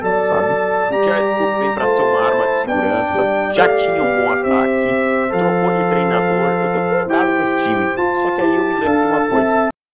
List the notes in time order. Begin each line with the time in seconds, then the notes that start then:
0.00 F#3 A4 D5 A5
0.89 G3 G4 A#5
1.78 A3 F4 C5 A5
2.22 E4
2.65 B3 D4 D5 G5
3.13 G3
3.54 A3 G4 F5
4.00 B3
4.40 C4 C5 E5
5.29 F3 A4 F5
7.06 E4 G4 G5
7.97 F4 A5
8.38 E4 G4
8.84 D4 A4 F5
9.30 C4 E5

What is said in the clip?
sabe? O Jared Cook vem para ser uma arma de segurança, já tinha um bom ataque, trocou de treinador. Eu tô empolgado com esse time. Só que aí eu me lembro de uma coisa